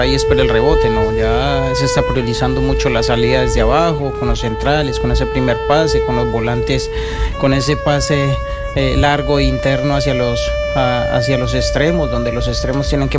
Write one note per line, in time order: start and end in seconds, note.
0.00 1.44 A4
1.44 2.17 B4
2.19 4.01 A4
4.01 4.37 G#4
4.37 7.30 A4
7.31 8.78 C#5
8.78 13.17 D5